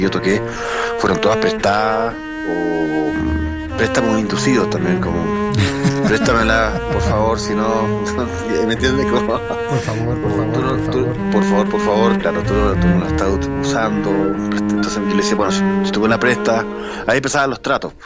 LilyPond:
\new Staff \with { instrumentName = "cello" } { \time 4/4 \tempo 4 = 113 ais,4 ais4 a4 ais4 | dis'2. c'4 | gis4 fis8 gis4 cis4 cis'8 | c'8 ais4 gis2 ais8~ |
ais8 gis4 ais4 dis4.~ | dis4 g4 gis8 g8 gis8 c'8 | f8 dis8 cis4 dis4 gis,4 | gis4 g4 gis2 | }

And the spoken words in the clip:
yo toqué fueron todas prestadas o mm, préstamos inducidos también, como préstamela, por favor, si no, ¿me entiendes? Como, Por favor, por como favor, no- por tú- favor. por favor, por favor, claro, tú no, tú no la estás usando. Entonces yo le decía, bueno, si, si tú me la prestas, ahí empezaban los tratos.